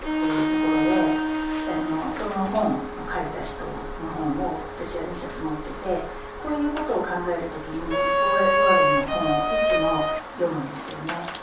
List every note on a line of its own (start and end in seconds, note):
0.03 2.27 D#4
2.27 7.90 G#4
7.90 9.04 C#5
9.08 10.19 D#5